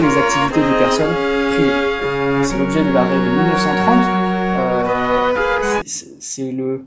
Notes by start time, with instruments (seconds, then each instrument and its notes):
0.00 cello A#3, trombone F4, violin A#4, oboe C#5
0.49 cello C4, trombone D#4, violin G#4, oboe D#5
0.99 cello C#4, trombone C#4, oboe F5
2.03 cello C#3
2.49 cello F#3, violin A#4, oboe C#5
3.36 trombone F#4
4.82 cello B3, violin B4, oboe D#5
5.34 cello A#3, trombone G#4, oboe F5
5.61 cello G#3, oboe F#5
5.74 oboe G#5